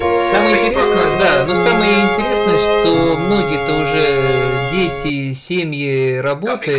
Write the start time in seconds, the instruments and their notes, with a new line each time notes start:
0.00 tuba A#3, saxophone F4, viola A#4, violin C#5
0.73 tuba G#3, saxophone F#4, viola C5, violin D#5
1.12 tuba F#3
1.45 tuba F3, saxophone G#4, viola C#5, violin F5
1.81 tuba F#3
2.18 tuba G#3, viola C5, violin D#5
2.92 tuba C#3, viola C#5, violin F5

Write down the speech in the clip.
Самое интересное, да, но самое интересное, что многие-то уже дети, семьи, работы.